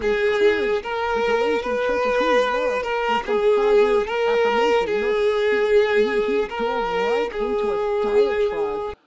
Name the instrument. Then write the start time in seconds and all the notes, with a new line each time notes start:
violin
0.01 G#4
0.83 A#4
1.62 B4
2.82 A#4
3.25 G#4
4.07 A#4
4.86 G#4
6.49 A#4
7.32 G#4